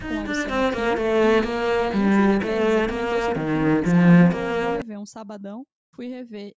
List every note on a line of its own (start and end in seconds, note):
0.01 0.25 D#4
0.26 0.49 D4
0.49 0.73 C4
0.73 0.97 A#3
0.97 1.43 A3
1.43 1.91 A#3
1.93 2.41 G3
2.42 2.89 A3
2.89 3.35 A#3
3.35 3.83 D#3
3.85 4.31 F3
4.31 4.79 A#3